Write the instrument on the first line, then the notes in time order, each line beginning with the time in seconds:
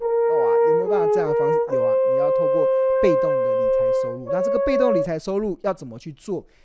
horn
0.00 A#4
0.85 G#4
1.25 A#4
1.69 C5
4.25 C#5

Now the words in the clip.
那哇，有没有办法这样的方式？有啊，你要透过被动的理财收入。那这个被动理财收入要怎么去做？